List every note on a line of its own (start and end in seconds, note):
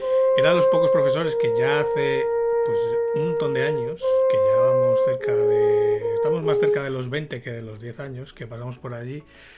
0.00 1.20 C5
1.20 4.00 A#4
4.00 5.19 C5
5.19 5.99 G#4
6.01 6.41 A#4
6.41 6.81 G#4